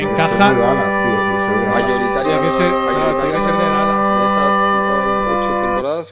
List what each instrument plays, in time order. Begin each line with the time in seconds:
0.00 bassoon G3, horn G4, saxophone B4, oboe D5
2.22 bassoon C4, saxophone C5, oboe D#5
3.33 bassoon G3, saxophone B4, oboe D5
5.25 horn F4